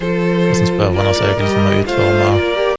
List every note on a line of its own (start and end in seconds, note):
0.00 0.92 F3
0.00 1.37 F4
0.00 0.90 A4
0.00 0.90 C5
0.92 1.15 A#3
0.92 1.84 A#4
0.92 1.39 D5
1.17 1.37 A3
1.37 1.83 G3
1.37 1.84 G4
1.37 1.85 D#5
1.85 2.32 A3
1.85 2.54 F4
1.85 2.32 C5
1.85 2.30 F5
2.30 2.76 A#3
2.30 2.76 A#4
2.30 2.76 D5
2.54 2.76 G4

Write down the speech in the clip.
hvordan spørreundersøkelsen var utforma,